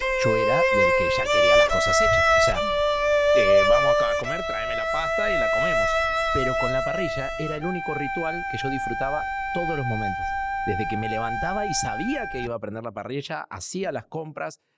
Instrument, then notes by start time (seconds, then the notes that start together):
violin
0.00 C5
1.25 D5
1.69 E5
2.54 D5
4.24 E5
7.59 G5